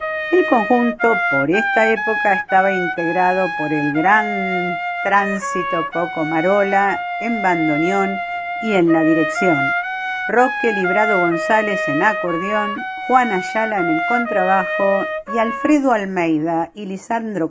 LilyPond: \new Staff \with { instrumentName = "trumpet" } { \time 4/4 \tempo 4 = 122 dis''2 f''4 g''4 | gis''4 fis''4 gis''2 | f''2~ f''8 dis''8 cis''4 | fis''2 f''2~ |
f''2 dis''4 f''4 | fis''4 gis''4 f''4 dis''4~ | dis''4 cis''4 fis''2 | f''4 dis''2 cis''4 | }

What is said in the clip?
El conjunto por esta época estaba integrado por el gran Tránsito Coco Marola en bandoneón y en la dirección, Roque Librado González en acordeón, Juan Ayala en el contrabajo y Alfredo Almeida y Lisandro